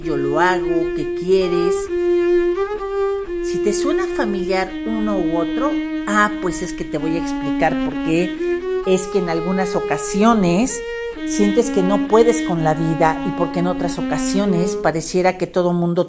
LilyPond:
\new Staff \with { instrumentName = "viola" } { \time 4/4 \tempo 4 = 129 f'2. g'4 | f'4. g'16 gis'16 g'4 f'4~ | f'2 dis'2~ | dis'2. cis'4~ |
cis'8 c'8 cis'8 dis'8 f'8 fis'8 gis'4~ | gis'2. ais'4 | dis'4 cis'4 dis'4 cis'4~ | cis'2 c'4 gis4 | }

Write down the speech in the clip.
yo lo hago, ¿qué quieres? Si te suena familiar uno u otro, ah, pues es que te voy a explicar por qué. Es que en algunas ocasiones sientes que no puedes con la vida y porque en otras ocasiones pareciera que todo mundo